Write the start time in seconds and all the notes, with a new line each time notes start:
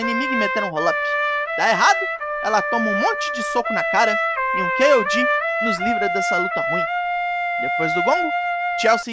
0.01 C5
0.76 D5
1.46 E5
2.19 D5
3.63 E5
4.36 C5
5.05 D5
5.41 E5
5.79 F5
6.51 E5
6.87 F5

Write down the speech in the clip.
inimiga e meter um roll-up. Dá errado, ela toma um monte de soco na cara e um KOD nos livra dessa luta ruim. Depois do gongo, Chelsea